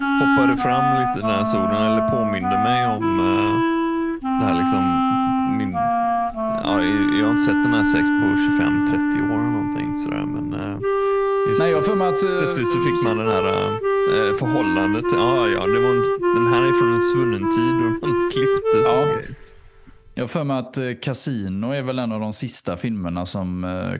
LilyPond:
\new Staff \with { instrumentName = "clarinet" } { \time 4/4 \tempo 4 = 100 cis'4 b4 a2 | b4 e'2 c'4~ | c'4. ais4 a8 d'4~ | d'1~ |
d'2 g'2~ | g'4 f'4 a'4 g'4 | dis'4 f'4 g'4 f'4~ | f'4 e'4 f'8 g'8 a'4 | }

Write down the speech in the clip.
hoppade fram lite när jag såg den eller påminde mig om uh, det här liksom min ja, jag har inte sett den här sex på 25-30 år eller någonting sådär men just Nej, jag för mig att... eh, plötsligt så fick man den här uh, förhållandet. Ja, ja, det var en, den här är från en svunnen tid och man klippte Ja. grej. Jag för mig att eh, Casino är väl en av de sista filmerna som eh,